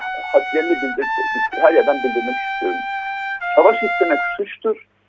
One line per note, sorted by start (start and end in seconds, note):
0.00 0.97 F#5
1.01 1.49 A5
1.51 3.40 G5
3.40 4.37 F5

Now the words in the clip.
hadlerini bildir, her yerden bildirmek istiyorum. Savaş istemek suçtur